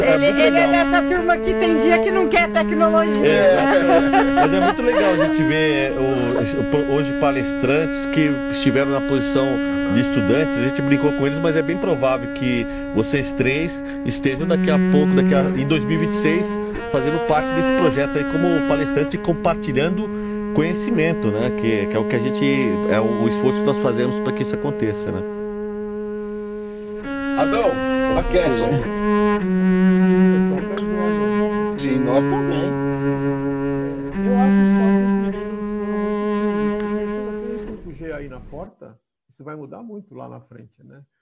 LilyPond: \new Staff \with { instrumentName = "cello" } { \time 4/4 \tempo 4 = 51 cis'4 a4 gis4 cis'4 | dis'4 cis'2.~ | cis'1~ | cis'16 fis4 gis4 ais8 c'8 cis'8.~ |
cis'16 gis2.~ gis8.~ | gis2. cis'8 c'8 | ais8 gis8 fis4 gis4 cis4~ | cis4 g4 gis2 | }